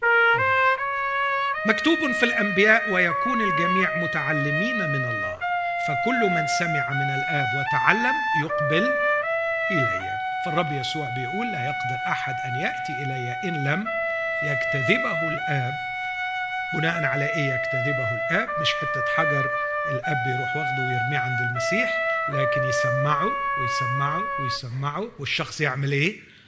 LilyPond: \new Staff \with { instrumentName = "trumpet" } { \time 4/4 \tempo 4 = 78 ais'8 c''8 cis''4 dis''2 | cis''4 dis''2 f''4~ | f''4 fis''4 a''4 d''4 | e''4 fis''2.~ |
fis''2 e''2 | fis''2 e''2 | d''2 fis''2 | e''4 d''4 cis''2 | }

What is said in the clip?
الله. مكتوب في الأنبياء ويكون الجميع متعلمين من الله. فكل من سمع من الآب وتعلم يقبل إلي. فالرب يسوع بيقول لا يقدر أحد أن يأتي إلي إن لم يجتذبه الآب. بناء على إيه يجتذبه الآب؟ مش حتة حجر الأب يروح واخده ويرميه عند المسيح لكن يسمعه ويسمعه ويسمعه والشخص يعمل إيه؟